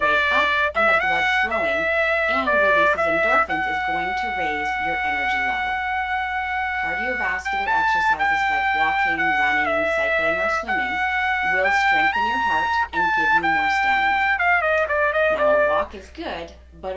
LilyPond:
\new Staff \with { instrumentName = "trumpet" } { \time 4/4 \tempo 4 = 121 d''4. e''8 fis''4 e''4~ | e''4 d''4 e''4 fis''4~ | fis''1~ | fis''2. g''8 a''8~ |
a''8 g''2 fis''4 e''8~ | e''4. fis''2 g''8~ | g''8 ais''4. a''4 g''4~ | g''4 f''8 dis''8 d''8 dis''8 d''4 | }